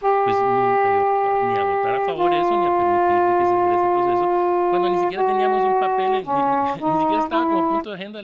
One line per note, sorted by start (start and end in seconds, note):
0.01 2.14 G4
2.14 5.12 F4
5.13 6.21 F#4
6.22 6.76 C#4
6.78 7.28 D#4
7.28 7.82 E4